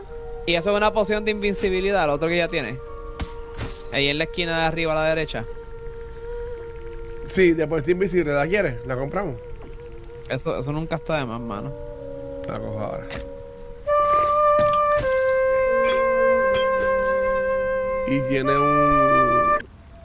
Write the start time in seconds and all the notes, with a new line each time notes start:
0.00 A#4
13.86 D5
15.01 C5
18.43 D5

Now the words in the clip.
Y eso es una poción de invincibilidad, lo otro que ya tiene. Ahí en la esquina de arriba a la derecha. Sí, después de invisible, ¿la quieres? ¿La compramos? Eso, eso nunca está de más, mano. La cojo ahora. Y tiene un.